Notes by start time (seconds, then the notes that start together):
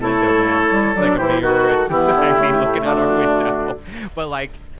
0.00 A3 E4 A4 C#5
0.71 G3
0.95 F#3 D4 D5
1.16 E3 E4 G4 C5
1.41 D#3 F#4 B4
1.66 A4
1.88 E3 B3 E4 G4
2.15 D3
2.34 C#3 A3
2.62 A2
2.81 D3 D4 F#4